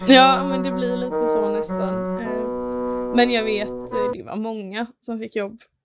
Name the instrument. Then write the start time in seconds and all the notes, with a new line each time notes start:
bassoon
0.00 F#3
1.09 D#3
1.67 F#3
2.21 B2
3.90 B3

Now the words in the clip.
Ja men det blir lite så nästan. Eh, men jag vet, eh, det var många som fick jobb